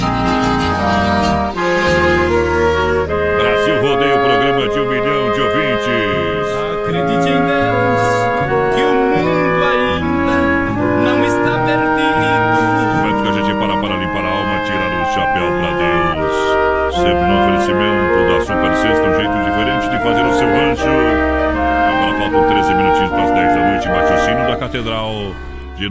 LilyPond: <<
  \new Staff \with { instrumentName = "flute" } { \time 4/4 \tempo 4 = 78 gis'4 ais'4 c''4 cis''4 | dis''4 f''4 dis''2~ | dis''4 f''2 fis''4 | gis''2. g''4~ |
g''4 ais''4 gis''4. g''8 | gis''4 dis''4 f''4 c''4 | dis''4 f''2 dis''4 | f''8 g''16 gis''16 g''4 f''4 dis''4 | }
  \new Staff \with { instrumentName = "oboe" } { \time 4/4 dis'2 gis'4 ais'4 | c''4 cis''4 c''2~ | c''4 cis''2. | d''4 cis''4 b'8 ais'4.~ |
ais'2 c''2~ | c''8 d''8 ais'4 c''4 gis'4 | g'4 c''4 ais'8 gis'8 g'4 | c''4 ais'4. gis'8 g'4 | }
  \new Staff \with { instrumentName = "clarinet" } { \time 4/4 c'4 ais4 f'4. fis'8 | gis'1~ | gis'2. fis'4~ | fis'4 e'4 f'4 dis'4~ |
dis'1 | f'4 g'4 f'2 | dis'2 d'4 dis'4~ | dis'2 d'4 ais4 | }
  \new Staff \with { instrumentName = "bassoon" } { \time 4/4 gis4 g4 f4 ais4 | gis4 cis4 gis2~ | gis4 cis'4 b4 ais4 | b4 cis'4 d'4 dis'4~ |
dis'4 g4 gis2 | f4 dis4 f8 g8 gis8 ais8 | c'8 ais8 gis4 ais4 dis4 | gis4 ais4 ais,4 dis4 | }
>>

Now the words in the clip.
Brasil Rodeio, programa de um milhão de ouvintes. Acredite em Deus, que o mundo ainda não está perdido. Momento que a gente para para limpar a alma, tirar o chapéu para Deus. Sempre no oferecimento da Super Sexta, um jeito diferente de fazer o seu rancho. Agora faltam 13 minutinhos para as 10 da noite. Bate o sino da Catedral de